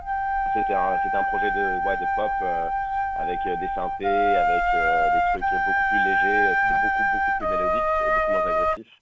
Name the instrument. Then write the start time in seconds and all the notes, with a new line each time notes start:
flute
0.00 G5
4.02 F5
5.40 G5
7.40 D#5